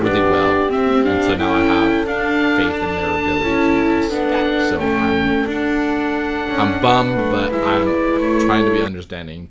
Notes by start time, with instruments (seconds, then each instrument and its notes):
0.00 double bass B3, viola D4, horn G4, oboe D5
0.69 viola C4, double bass C4, oboe E5
1.03 viola D4, oboe F5
1.37 double bass C#4, viola E4, horn A4, oboe G5
2.05 double bass D4, viola D4, oboe F5
2.72 oboe A5
3.43 double bass C#4, viola E4
4.09 double bass B3, viola D4, oboe F#5
4.76 double bass A3, viola C#4, oboe G5
5.46 double bass D4, viola D4, oboe F#5
6.48 double bass C#4
6.84 double bass B3, horn B4
7.17 double bass A3
7.51 double bass G#3, viola E4, oboe E5
7.85 oboe D5
8.17 double bass A3, oboe C#5
8.57 horn A4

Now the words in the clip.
really well Mm-hmm. and so now i have faith in their ability to do this Got it. so i'm i'm bummed but i'm trying to be understanding